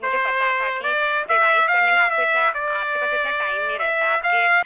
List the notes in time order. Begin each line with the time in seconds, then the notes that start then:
0.02 C5
0.82 D5
1.28 E5
1.68 F5
2.10 E5
2.54 D5
3.78 E5
4.23 F5